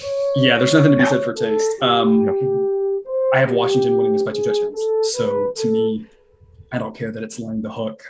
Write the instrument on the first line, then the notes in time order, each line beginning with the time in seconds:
horn
0.00 C#5
1.35 A4
1.79 G4
3.05 C5
3.45 G4
4.29 G#4
4.73 A4
5.13 B4
5.56 A4